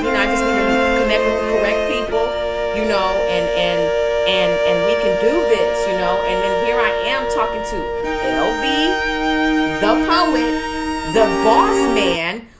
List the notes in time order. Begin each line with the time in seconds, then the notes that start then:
0.00 A3 C4 C5 F5
1.03 F4 D#5
2.08 A#3 A#4 D5
8.03 D#4 G5
10.10 A#5
11.12 A#3 C#4 G4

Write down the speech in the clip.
you know, I just need to connect with the correct people, you know, and and and and we can do this, you know. And then here I am talking to LB, the poet, the boss man,